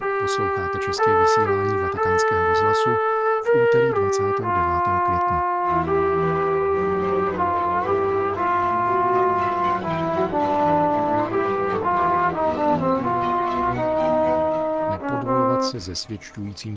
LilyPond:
\new Staff \with { instrumentName = "trombone" } { \time 4/4 \tempo 4 = 122 g'2 a'4 g'4 | a'2. ais'4 | g'4 f'2. | g'2. f'4 |
g'4 f'2. | e'4 d'2 g'4 | f'4 dis'8 d'8 c'8 f'4. | dis'2~ dis'8 cis'8 c'4 | }